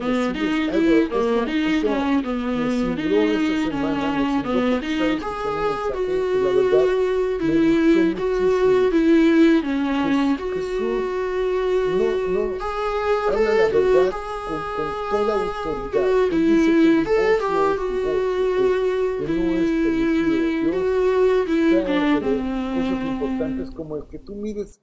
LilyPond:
\new Staff \with { instrumentName = "viola" } { \time 4/4 \tempo 4 = 81 b8 dis'8 e'8 ais8 dis'8 cis'8 b4 | dis'4 cis'4 b8 dis'8 gis'4 | fis'2 e'4 fis'4 | e'4 cis'4 fis'2~ |
fis'4 gis'4 a'8 fis'8 gis'4~ | gis'4. fis'8 e'4 a'8 g'8 | fis'2 e'2 | fis'4 e'8 d'8 c'2 | }